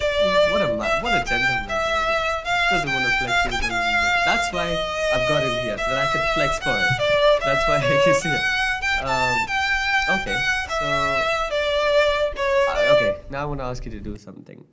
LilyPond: \new Staff \with { instrumentName = "violin" } { \time 4/4 \tempo 4 = 146 d''2 e''8 f''8 g''4 | e''2 f''4 g''4 | f''8 g''16 gis''16 f''2 dis''4~ | dis''2 e''2 |
fis''4 d''4 e''4 cis''4 | fis''4. g''8 a''4 g''4~ | g''4 fis''4 e''2 | d''2 cis''4 d''4 | }